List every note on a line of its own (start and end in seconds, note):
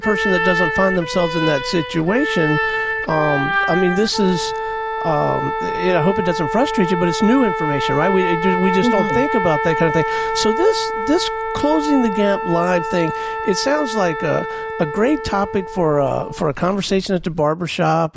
0.01 1.00 A4
1.00 2.02 B4
2.07 3.07 A4
3.07 4.10 G4
4.12 16.43 A4